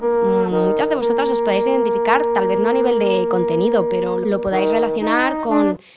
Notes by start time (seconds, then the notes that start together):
0.00 A#3
0.50 D#3
0.99 A#3
4.50 D#3
5.00 D#4
5.48 D4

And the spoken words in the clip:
muchas de vosotras os podéis identificar, tal vez no a nivel de contenido, pero lo podáis relacionar con,